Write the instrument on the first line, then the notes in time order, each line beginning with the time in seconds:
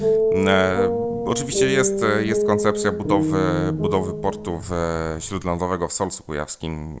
tuba
0.00 A3
0.73 A#3
1.53 G3
2.26 G#3
3.04 D#3
3.78 G#3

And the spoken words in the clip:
E, oczywiście jest, jest koncepcja budowy, budowy portu śródlądowego w Solcu Kujawskim.